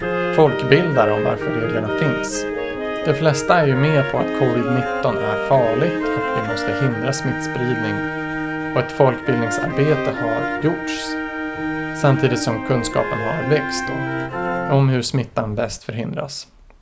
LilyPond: <<
  \new Staff \with { instrumentName = "clarinet" } { \time 4/4 \tempo 4 = 130 c''4 dis''4 c''4 ais'4 | dis''4 c''8 cis''8 dis''4 ais'4 | cis''4 dis''4 f''4 dis''4 | cis''8 c''8 f''2 g''4~ |
g''1 | f''4 dis''4 f''4 g''4~ | g''1 | gis''4 g''2 f''4 | }
  \new Staff \with { instrumentName = "trumpet" } { \time 4/4 gis'4 ais'4. gis'8 g'8 gis'8 | ais'4 gis'2~ gis'8 g'16 a'16 | ais'4 gis'2 ais'4 | gis'4 c''4 ais'2~ |
ais'1~ | ais'4 c''4 ais'2~ | ais'2. c''4~ | c''2~ c''8 ais'8 a'4 | }
  \new Staff \with { instrumentName = "cello" } { \time 4/4 f'4 dis'2.~ | dis'1 | f'4 dis'4 cis'8 c'8 ais4 | dis'4. c'8 d'4 dis'4~ |
dis'1 | f'4 g'4 f'4 dis'4~ | dis'1 | f'2 e'4 c'4 | }
  \new Staff \with { instrumentName = "tuba" } { \time 4/4 f4 g4 gis4 dis8 f8 | g4 gis8 ais8 c'8 cis'8 dis'4 | ais4 c'4 cis'4 g4 | gis4 a4 ais4 dis4~ |
dis2. dis'4 | d'4 c'4 d'4 dis'4~ | dis'4 dis4 dis'8 d'8 c'8 ais8 | gis8 ais8 c'4 c4 f4 | }
>>